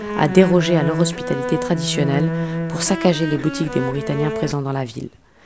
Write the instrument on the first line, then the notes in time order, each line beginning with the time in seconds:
cello
0.00 G#3
0.28 F#3
0.55 E3
1.15 B3
1.72 E3
2.85 E4
3.11 D#4
3.42 C#4
3.66 B3
3.95 A3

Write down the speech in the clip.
à déroger à leur hospitalité traditionnelle pour saccager les boutiques des Mauritaniens présents dans la ville.